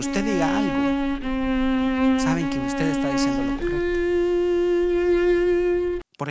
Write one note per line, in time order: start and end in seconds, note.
0.01 1.21 C#4
1.22 2.39 C4
2.39 3.59 C#4
3.60 6.00 F4